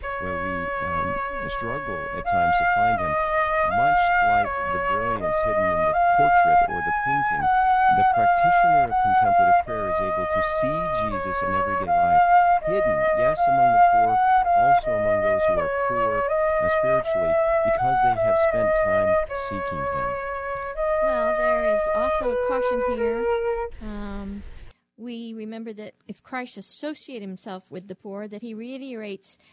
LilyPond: \new Staff \with { instrumentName = "flute" } { \time 4/4 \tempo 4 = 81 cis''2. f''4 | dis''4 f''4 cis''4 dis''4 | f''4 gis''4 fis''4 f''4 | fis''8 f''8 dis''2 cis''4 |
f''4 dis''4 f''4 fis''8 f''8 | dis''4 cis''4 dis''4 e''4 | fis''8 e''8 dis''4 cis''2 | dis''2 b'4 ais'4 | }